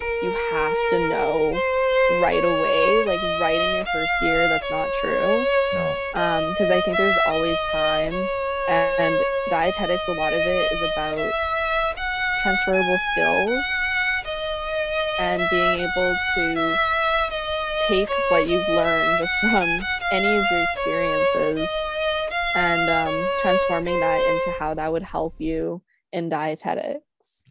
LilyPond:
\new Staff \with { instrumentName = "violin" } { \time 4/4 \tempo 4 = 78 ais'2 c''4 cis''4 | dis''4 f''4 cis''2 | dis''4 e''8 dis''4 cis''4.~ | cis''8 dis''2 e''4 fis''8~ |
fis''8 gis''4 fis''4 dis''4. | e''8 fis''4 e''4 dis''4 cis''8 | dis''8 e''8 fis''8 gis''16 fis''16 f''4 cis''4 | dis''4 f''4 cis''4 c''4 | }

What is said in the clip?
you have to know right away, like right in your first year. That's not true. No. Um, because I think there's always time. And dietetics, a lot of it is about transferable skills and being able to take what you've learned just from any of your experiences and um, transforming that into how that would help you in dietetics.